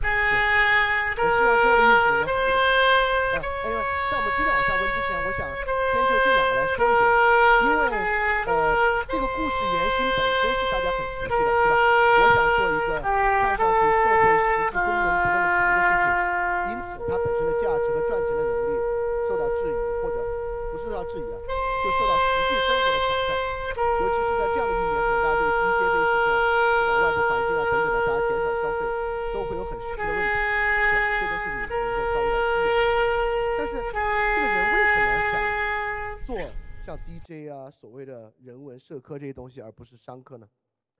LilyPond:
\new Staff \with { instrumentName = "oboe" } { \time 4/4 \tempo 4 = 53 gis'4 ais'4 c''4 cis''4~ | cis''4 c''4 ais'4 gis'8 ais'8 | c''2 ais'4. g'8 | a'4 f'2 ais'4~ |
ais'2. c''4~ | c''4 ais'2.~ | ais'2~ ais'8 gis'4. | ais'2 gis'2 | }